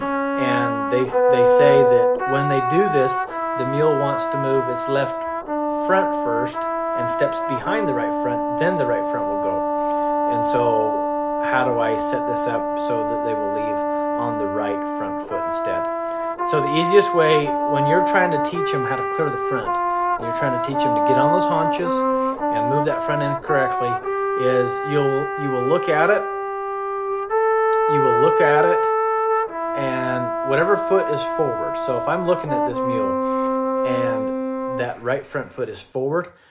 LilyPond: \new Staff \with { instrumentName = "trombone" } { \time 4/4 \tempo 4 = 55 cis'4 b4 fis'4 e'4~ | e'4 d'4 e'4 d'4~ | d'1~ | d'2 e'4 f'4 |
d'4 g'4 f'8 e'8 d'4 | c'8 d'8 e'8 fis'8 g'2~ | g'4 a'2 e'4~ | e'4.~ e'16 d'16 c'2 | }